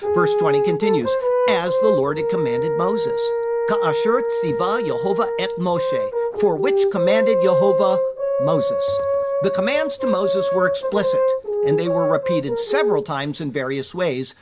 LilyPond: \new Staff \with { instrumentName = "horn" } { \time 4/4 \tempo 4 = 147 gis'2 a'8 c''8 b'4 | c''4 ais'2.~ | ais'1~ | ais'2 c''4 ais'8 gis'8 |
g'4 c''2. | cis''1~ | cis''8 c''8 cis''4. c''16 ais'16 c''4 | gis'4 cis''4 c''8 ais'8 gis'4 | }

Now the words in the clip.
Verse 20 continues, as the Lord had commanded Moses. Ka'asher tziva Yehovah et Moshe, for which commanded Yehovah Moses. The commands to Moses were explicit and they were repeated several times in various ways,